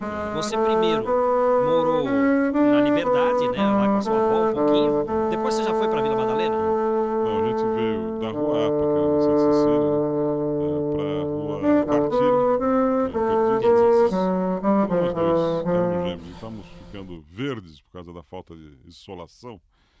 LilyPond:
\new Staff \with { instrumentName = "bassoon" } { \time 4/4 \tempo 4 = 119 gis4 a4 b2 | cis'4 d'4 b4 g4 | a4 d4 a2~ | a1~ |
a8 d2.~ d8~ | d2. d'8 d8 | b4 c'4 a4 ais4 | fis4 g8 f8 e4 f4 | }